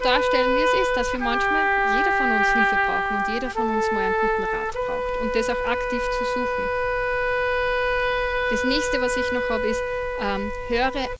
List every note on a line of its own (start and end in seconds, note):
0.00 1.18 B4
1.19 3.54 G4
3.54 4.72 A4
4.74 11.17 B4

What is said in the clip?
darstellen, wie es ist, dass wir manchmal jeder von uns Hilfe brauchen und jeder von uns mal einen guten Rat braucht und das auch aktiv zu suchen. Das nächste, was ich noch habe, ist, ähm, höre